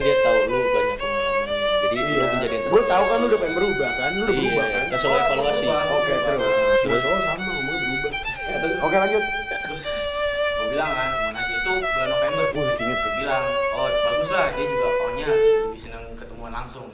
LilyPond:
\new Staff \with { instrumentName = "violin" } { \time 4/4 \tempo 4 = 122 c''4 b'4 cis''4 d''4 | e''4 cis''2 fis''4~ | fis''4 g''4 e''4 d''4~ | d''4 c''4 e''4 fis''4~ |
fis''8 g''16 a''16 g''2. | d''2 e''4 fis''4 | e''8 d''8 cis''8 d''8 e''4 cis''4 | d''4 cis''8 b'4. a'4 | }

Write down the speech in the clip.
dia tahu lu banyak pengalamannya. Jadi lu menjadi yang Gue terbaik. tahu kan lu udah pengen berubah kan, lu udah Iya, berubah kan. kan selalu Oh, evaluasi. Oke terus. Nah, Semua terus? cowok sama ngomongnya berubah. Ya, terus Oke lanjut. Terus gua bilang kan, teman aja itu bulan November. Wah inget tuh. bilang oh bagus lah dia juga orangnya lebih seneng ketemuan langsung